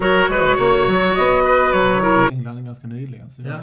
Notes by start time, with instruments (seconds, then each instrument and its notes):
0.00 bassoon F#3, clarinet F#4, oboe A#4, flute C#5
0.28 bassoon G#3, oboe B4
0.56 bassoon A#3, oboe C#5
0.87 bassoon F#3
1.14 bassoon B3, flute D#5
1.44 oboe B4
1.72 bassoon F#3, flute C#5
2.01 clarinet E4, oboe A#4